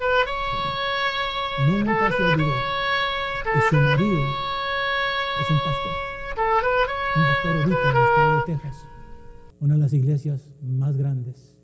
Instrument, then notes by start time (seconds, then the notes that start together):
oboe
0.00 B4
0.26 C#5
1.86 A4
2.10 B4
2.38 C#5
3.44 A4
3.72 B4
3.97 C#5
6.36 A4
6.62 B4
6.87 C#5
7.70 B4
7.93 A#4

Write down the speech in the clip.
por él. Nunca se olvidó. Y su marido es un pastor. Un pastor ahorita en el estado de Texas. Una de las iglesias más grandes